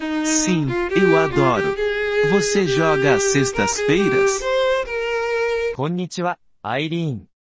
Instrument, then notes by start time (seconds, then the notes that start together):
violin
0.00 D#4
0.68 F4
0.90 G4
1.31 F4
1.54 G4
1.76 G#4
2.64 G4
3.53 A#4
3.76 G#4
3.97 G4
4.41 C5
4.85 A#4